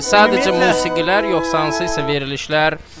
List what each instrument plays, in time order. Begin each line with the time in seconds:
0.00 bassoon B3, horn D#4, saxophone B4, violin F#5
1.08 bassoon E4, horn E4, violin G#5
1.63 saxophone A4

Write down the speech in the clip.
sadəcə Ümumiyyətlə- musiqilər yoxsa hansısa verilişlər